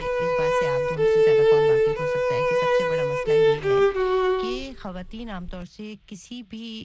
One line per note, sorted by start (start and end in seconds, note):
0.00 0.97 B4
0.97 1.95 A4
1.95 3.25 B4
3.25 3.58 A4
3.62 3.94 G4
3.94 4.60 F#4